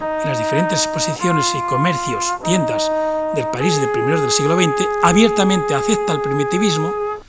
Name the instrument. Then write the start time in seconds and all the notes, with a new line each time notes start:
trombone
0.00 D#4
1.19 F4
2.43 D#4
3.58 G#4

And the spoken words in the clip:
y las diferentes exposiciones y comercios, tiendas del París de primeros del siglo XX, abiertamente acepta el primitivismo